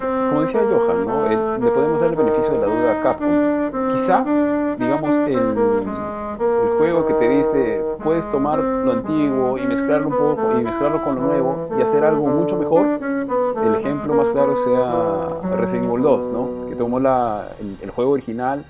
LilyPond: \new Staff \with { instrumentName = "bassoon" } { \time 4/4 \tempo 4 = 113 c'4 ais4 a4 ais4 | dis4 dis'4 d'4 c'4 | d'4 dis'8 d'8 c'8 ais8 gis4 | ais4 dis2 gis4 |
c'4 gis4 cis'4 b8 a8 | e'4 e4 a4 d4 | d'8 cis'8 b8 a8 gis8 ais8 b4 | e4 fis4 b,2 | }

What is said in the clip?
como decía Johan, ¿no? le podemos dar el beneficio de la duda a Capcom. Quizá, digamos, el, el juego que te dice puedes tomar lo antiguo y mezclarlo un poco y mezclarlo con lo nuevo y hacer algo mucho mejor. El ejemplo más claro sea Resident Evil 2, ¿no? Que tomó la, el, juego original,